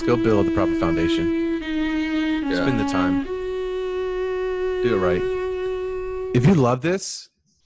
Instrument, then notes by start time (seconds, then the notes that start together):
viola
0.00 E4
1.61 D#4
2.42 C#4
3.24 F#4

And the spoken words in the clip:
Go build the proper foundation. Yeah. Spend the time. Do it right. If you love this,